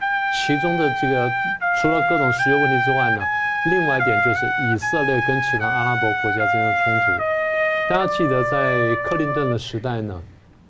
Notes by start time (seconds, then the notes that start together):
0.00 G5
1.60 F5
2.38 G5
3.19 G#5
3.99 F5
4.35 F#5
4.80 G#5
5.60 F#5
6.39 F5
7.19 D#5
7.99 D5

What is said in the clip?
其中的这个除了各种石油问题之外呢，另外一点就是以色列跟其他阿拉伯国家之间的冲突，大家记得在克林顿的时代呢，